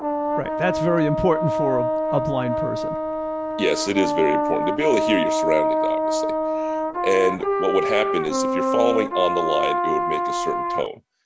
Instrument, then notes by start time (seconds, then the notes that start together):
trombone
0.00 D4
0.43 D#4
3.91 D4
4.78 D#4
6.94 F4
7.42 G4
8.27 C4
9.10 F4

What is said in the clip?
Right. That's very important for a, a blind person. Yes it is very important to be able to hear your surroundings obviously. And what would happen is if you're following on the line it would make a certain tone.